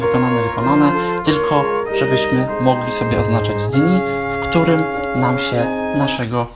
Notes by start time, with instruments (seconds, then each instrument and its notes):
0.00 tuba A#3, trombone F4, horn A#4, trumpet C#5
0.62 tuba F3, trumpet C5
0.91 horn A4
1.24 tuba A#3, horn A#4, trumpet C#5
1.53 tuba G#3
1.85 tuba G3, trombone D#4, trumpet D#5
2.46 tuba G#3, horn G#4, trumpet C5
3.07 tuba G#2
3.68 tuba C#3, trombone C#4, trumpet F5
4.95 tuba C#4
5.55 tuba C4, trombone D#4, trumpet G#5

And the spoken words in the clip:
wykonane, wykonane, tylko żebyśmy mogli sobie oznaczać dni, w którym nam się naszego